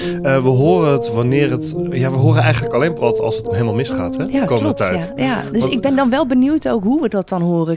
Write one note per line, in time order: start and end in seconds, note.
0.00 0.42 F3
0.42 0.64 G3
0.64 0.85 A3
0.85 1.27 A#3
1.27 1.71 D#3
1.74 2.17 F3
2.17 2.60 A#2
2.60 3.00 A#3
3.00 3.43 A3
3.45 3.87 A#3
3.87 4.30 C4
4.32 5.17 C#4
5.17 5.60 C#3
5.60 6.03 F#3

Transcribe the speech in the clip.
Ja. Uh, we horen het wanneer het. Ja, we horen eigenlijk alleen wat als het helemaal misgaat. Hè? Ja, klopt. Tijd. Ja, ja. dus ik ben dan wel benieuwd ook hoe we dat dan horen.